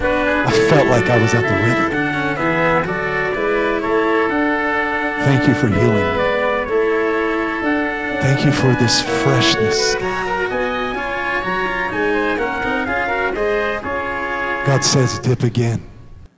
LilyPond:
<<
  \new Staff \with { instrumentName = "trumpet" } { \time 4/4 \tempo 4 = 126 b'4 cis''4 d''4 e''4 | fis''4 e''4 d''2 | cis''4 fis''2. | e''4 d''4 cis''2 |
fis''2 gis''4 fis''4~ | fis''4 ais''4 gis''2 | ais''4 gis''4 fis''4 f''4 | dis''4 cis''2. | }
  \new Staff \with { instrumentName = "oboe" } { \time 4/4 fis'8 gis'8 a'2.~ | a'4 gis'4 a'4 b'4 | a'1 | b'2 a'2~ |
a'2 b'4 cis''4~ | cis''8 b'8 cis''8 ais'8 dis''4 cis''4~ | cis''4. c''8 ais'4 gis'8 ais'8 | c''4 gis'2. | }
  \new Staff \with { instrumentName = "cello" } { \time 4/4 d'4 e'4 fis'4 e'4 | d'8 cis'8 b4 fis'4 e'4~ | e'4 d'2. | b2 e'2 |
d'2. e'4 | fis'2. f'4 | fis'8 f'8 dis'4 cis'8 dis'8 f'8 fis'8 | gis'4 f'2. | }
  \new Staff \with { instrumentName = "tuba" } { \time 4/4 b4 a8 g8 fis4 cis4 | d4 e4 fis4 gis4 | a4 d'2. | gis2 a2 |
d'4 cis'4 b4 ais4 | a4 fis4 b4 cis'4 | fis4 gis4 ais8 c'8 cis'4 | gis4 cis'2 cis4 | }
>>